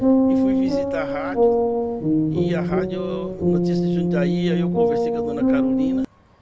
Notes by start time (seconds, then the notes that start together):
0.00 C4
0.67 C#4
1.34 A#3
2.01 D#3
2.35 F3
2.70 F#3
3.41 F3
4.73 A#3
5.39 C4